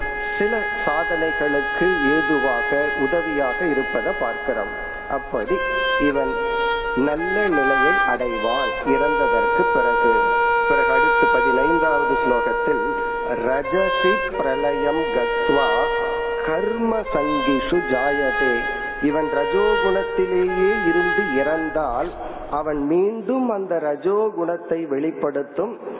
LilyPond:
\new Staff \with { instrumentName = "oboe" } { \time 4/4 \tempo 4 = 88 gis'1~ | gis'1 | c''4 ais'4. gis'8 g'4 | c''4 ais'2.~ |
ais'1 | c''4 ais'2.~ | ais'4 c''4 gis'2 | ais'2 gis'2 | }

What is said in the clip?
சில சாதனைகளுக்கு ஏதுவாக உதவியாக இருப்பதை பார்க்கிறோம். அப்படி இவன் நல்ல நிலையை அடைவான் இறந்ததற்கு பிறகு. பிறகு அடுத்து பதினைந்தாவது ஸ்லோகத்தில் ரஜசி பிரளயம் கத்வா கர்ம சங்கிஷு ஜாயதே. இவன் ரஜோகுணத்திலேயே இருந்து இறந்தால் அவன் மீண்டும் அந்த ரஜோகுணத்தை வெளிப்படுத்தும்